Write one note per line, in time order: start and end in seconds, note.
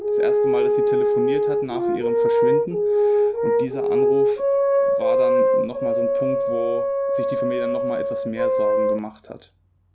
0.00 1.67 G#4
1.69 2.00 F4
2.00 2.66 A#4
2.70 3.33 G#4
3.33 3.67 A#4
3.70 4.36 G#4
4.36 5.00 C#5
5.00 5.66 C5
5.71 8.35 C#5
8.35 8.99 C5